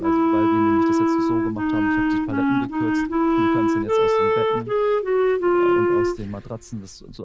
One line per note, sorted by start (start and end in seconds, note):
0.00 1.53 E4
1.53 2.27 D#4
2.27 2.65 C#4
2.69 3.07 D#4
3.08 3.85 E4
3.85 4.62 A4
4.66 5.02 G#4
5.02 5.38 F#4
5.38 6.15 F4